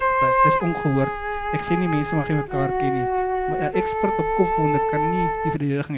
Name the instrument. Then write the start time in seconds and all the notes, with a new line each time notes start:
flute
0.00 C5
0.60 G#4
2.47 F#4
3.73 A4